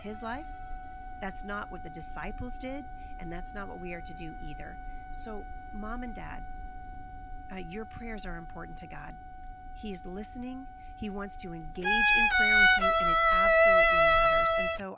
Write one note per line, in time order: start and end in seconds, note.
0.00 11.80 F#5
11.84 12.30 G#5
12.30 12.80 F#5
12.80 14.77 E5